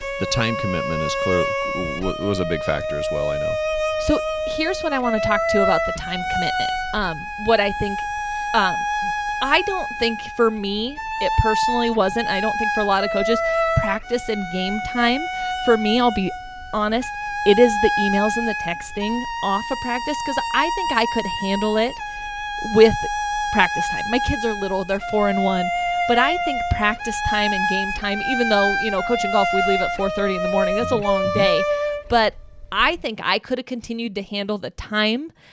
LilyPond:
\new Staff \with { instrumentName = "violin" } { \time 4/4 \tempo 4 = 60 cis''2 dis''2~ | dis''4 e''4 fis''4 gis''4~ | gis''2. a''4 | gis''4 e''4 fis''2~ |
fis''4 gis''2 ais''4~ | ais''2 gis''2~ | gis''4 f''2 gis''4 | g''4 f''4 dis''4 d''4 | }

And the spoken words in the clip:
the time commitment is clear was a big factor as well i know So here's what I want to talk to about the time commitment. Um, what I think, um, I don't think for me, it personally wasn't. I don't think for a lot of coaches, practice and game time. For me, I'll be honest, it is the emails and the texting off of practice because I think I could handle it with practice time. My kids are little, they're four and one, but I think practice time and game time, even though, you know, coaching golf, we'd leave at four thirty in the morning. That's a mm-hmm. long mm-hmm. day. But I think I could have continued to handle the time.